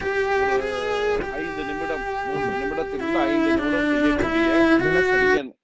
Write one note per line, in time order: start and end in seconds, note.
0.00 0.59 G4
0.59 1.19 G#4
1.21 2.99 G4
2.99 3.58 E4
3.58 4.18 D4
4.22 4.80 E4
4.80 5.38 F#4